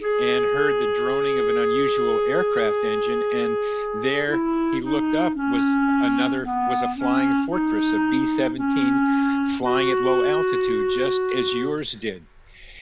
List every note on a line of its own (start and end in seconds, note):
0.00 4.28 G#4
4.28 4.82 E4
4.82 5.34 D#4
5.34 6.41 C#4
6.42 6.95 B3
6.95 7.48 C#4
7.48 8.55 D#4
8.55 9.62 C#4
9.62 11.76 F#4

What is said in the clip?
and heard the droning of an unusual aircraft engine. And there he looked up was another was a flying fortress, a B-17 flying at low altitude, just as yours did.